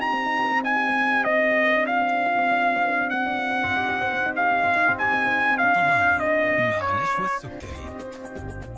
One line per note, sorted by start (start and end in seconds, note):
0.00 0.62 A#5
0.64 1.24 G#5
1.24 1.86 D#5
1.86 3.09 F5
3.09 4.33 F#5
4.35 4.97 F5
4.98 5.57 G#5
5.57 6.19 F5
6.19 6.80 D#5
6.80 7.42 C#5